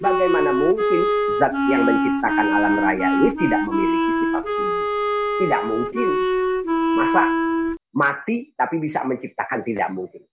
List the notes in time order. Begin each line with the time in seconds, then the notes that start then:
0.00 F#4
0.74 G#4
1.49 C#4
2.24 D#4
2.95 C#4
3.34 D#4
3.68 E4
4.42 G#4
5.93 F#4
6.64 E4